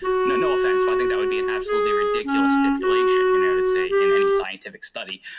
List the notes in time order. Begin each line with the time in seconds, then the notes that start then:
0.02 F#4
1.65 G#4
2.24 C#4
2.79 F#4
3.88 G4